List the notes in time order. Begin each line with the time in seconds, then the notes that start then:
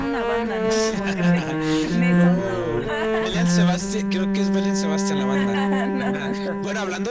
0.00 A#3
0.46 A3
0.94 G3
1.16 F3
1.38 D#3
1.90 F3
2.37 A#2
2.84 A3
3.33 F3
3.78 G3